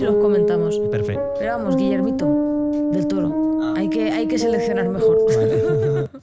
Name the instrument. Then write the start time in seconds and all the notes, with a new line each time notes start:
tuba
0.00 G#3
1.13 C#4
1.65 C4
2.19 D4
3.29 D#4
4.39 A#3
4.97 A3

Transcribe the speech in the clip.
y los comentamos. Perfecto. Pero vamos, Guillermito, del toro. Hay, que, hay que seleccionar mejor. Vale.